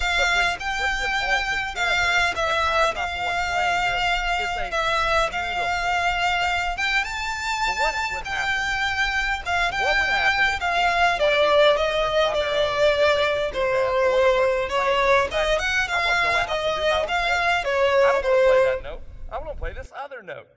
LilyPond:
\new Staff \with { instrumentName = "violin" } { \time 4/4 \tempo 4 = 102 f''4 g''2 f''4 | e''4 f''2. | e''4 f''2~ f''8 g''8 | a''2 g''2 |
f''8 g''4. f''4 d''4 | dis''4 d''2 c''4~ | c''4 cis''4 dis''8 fis''8 f''4 | dis''4 f''4 cis''4 c''4 | }